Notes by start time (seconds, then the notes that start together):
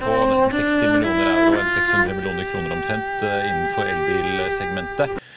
0.00 C4
0.51 D4
1.03 E4
1.55 F4
2.06 G4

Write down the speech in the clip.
på nesten 60 millioner euro, en 600 millioner kroner omtrent, eh, innenfor elbilsegmentet.